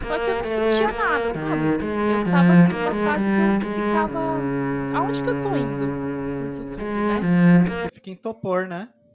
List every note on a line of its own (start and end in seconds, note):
0.02 0.44 A#3
0.44 0.89 A3
0.89 1.34 A#3
1.34 1.79 D#3
1.81 2.25 G#3
2.25 2.70 F3
2.70 2.91 A#3
2.91 3.14 G#3
3.15 3.60 G3
3.62 4.07 G#3
4.07 6.78 C#3
6.78 7.21 G#3
7.21 7.66 F3
7.67 7.89 A#3